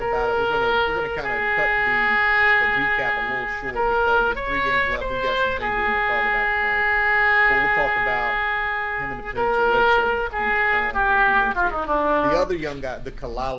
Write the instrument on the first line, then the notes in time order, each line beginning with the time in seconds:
oboe
0.00 A#4
1.22 G#4
3.75 A#4
4.35 C#5
5.00 C5
5.60 G#4
9.35 A#4
10.32 G#4
10.93 G4
11.55 F4
11.70 D#4
11.86 D4